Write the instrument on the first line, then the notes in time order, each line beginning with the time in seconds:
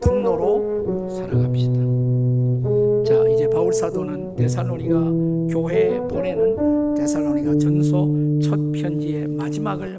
tuba
0.01 B3
0.22 A#3
0.40 G#3
0.86 F#3
1.32 B2
2.63 G#3
3.04 A3
3.92 F#3
4.37 B2
4.85 E3
5.72 A3
5.89 B3
6.13 C#4
6.34 A3
6.57 D4
7.42 D3